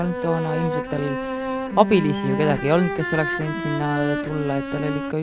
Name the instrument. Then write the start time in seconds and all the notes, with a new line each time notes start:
cello
0.00 B3
0.85 C4
1.70 G3
2.57 G4
2.99 F4
3.44 E4
3.82 D4
4.28 C#4